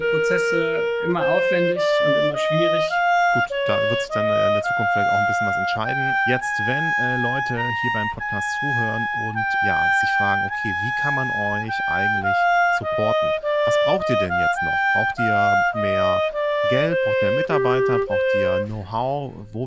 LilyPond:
\new Staff \with { instrumentName = "clarinet" } { \time 4/4 \tempo 4 = 103 ais'2 c''4 d''4 | dis''4 f''4 cis''4 dis''4 | f''2 g''4 gis''4~ | gis''4 ais''4 gis''2 |
g''2 gis''2 | g''4 f''4 dis''4 d''4 | dis''8 f''8 g''4 f''4 dis''4 | d''4 c''4 g'4 c''4 | }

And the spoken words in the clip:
Prozesse immer aufwendig und immer schwierig gut, da wird sich dann äh, in der Zukunft vielleicht auch ein bisschen was entscheiden. Jetzt, wenn äh, Leute hier beim Podcast zuhören und ja, sich fragen, okay, wie kann man euch eigentlich supporten? Was braucht ihr denn jetzt noch? Braucht ihr mehr Geld? Braucht ihr mehr Mitarbeiter? Braucht ihr Know-how? Wo